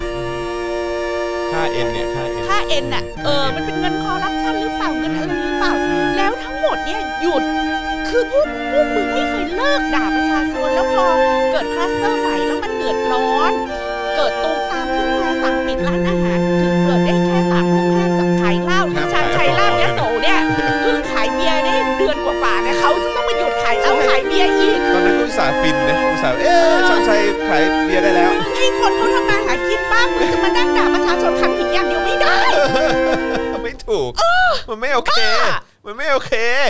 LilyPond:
<<
  \new Staff \with { instrumentName = "violin" } { \time 4/4 \tempo 4 = 57 ais''2. g''4~ | g''4 gis''4 g''2 | f''4 g''4 a''4 ais''4 | a''4 g''2 a''4~ |
a''2 f''4 g''4 | a''4 ais''4 f''4 g''4 | gis''4 ais''4 g''8 gis''8 ais''4 | a''2 g''2 | }
  \new Staff \with { instrumentName = "violin" } { \time 4/4 d''2. ais'4~ | ais'1~ | ais'2 c''4 ais'4 | a'4 d''4 c''2~ |
c''2 d''4 ais'4 | c''4 d''4. c''8 ais'4 | c''4 ais'2 c''4~ | c''4 d''2 c''8 ais'8 | }
  \new Staff \with { instrumentName = "viola" } { \time 4/4 f'2. dis'4~ | dis'4 f'4 dis'2 | ais4 dis'2 f'4~ | f'2 e'4 f'4~ |
f'2. dis'4~ | dis'4 f'4 ais'8 gis'8 g'8 f'8 | dis'4 f'4 dis'8 f'8 g'4 | f'2. e'4 | }
  \new Staff \with { instrumentName = "cello" } { \time 4/4 ais2. dis4 | dis'4 d'4 dis'2 | d'4 dis'4 c'4 d'4 | c'4 ais4 c'4 f4~ |
f2 ais4 dis'8 d'8 | c'4 ais2 dis'8 d'8 | c'4 d'4 dis'4 e'4 | f'8 e'8 d'8 c'8 ais4 c'4 | }
>>